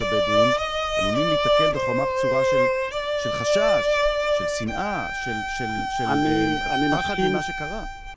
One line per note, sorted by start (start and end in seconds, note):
0.00 0.57 D5
0.57 1.15 D#5
1.15 1.73 D5
1.74 2.91 C5
2.91 4.65 D5
4.67 8.14 G5